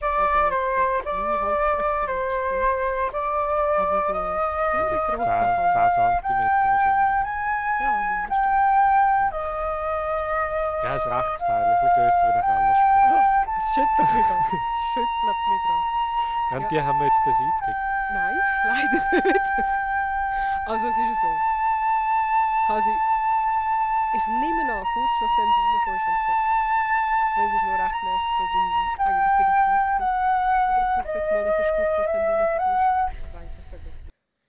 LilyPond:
\new Staff \with { instrumentName = "flute" } { \time 4/4 \tempo 4 = 58 d''8 c''8 d''4 c''4 d''4 | dis''4 f''4 g''4 gis''4 | g''4 dis''2 f''4 | g''4 a''4 ais''2 |
a''4 g''2. | a''1 | ais''4 a''2 ais''4 | g''4 fis''4 dis''4 e''8 fis''8 | }